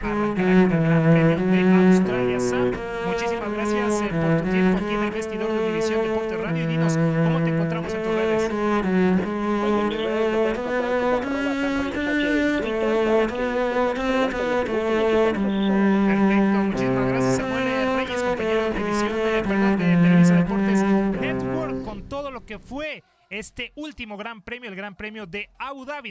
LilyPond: \new Staff \with { instrumentName = "cello" } { \time 4/4 \tempo 4 = 88 gis8 fis8 e4 fis4 b,4 | ais4 gis4 e8 fis8 gis8 a8~ | a4. e2 a8~ | a8 gis8 fis8 gis4 a4 b8~ |
b8 cis'4 d'4 a4 b8~ | b8 c'8 b8 a4 g4.~ | g8 c4 c'4 b8 a8 gis8 | a8 g8 f4 g4 c4 | }